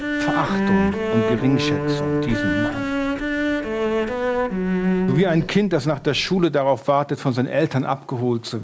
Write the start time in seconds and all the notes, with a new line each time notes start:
0.00 D4
0.48 G3
0.92 A3
1.39 D3
2.31 D4
2.73 C#4
3.19 D4
3.63 A3
4.08 B3
4.49 F#3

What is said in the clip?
Verachtung und Geringschätzung, diesem Mann. So wie ein Kind, das nach der Schule darauf wartet, von seinen Eltern abgeholt zu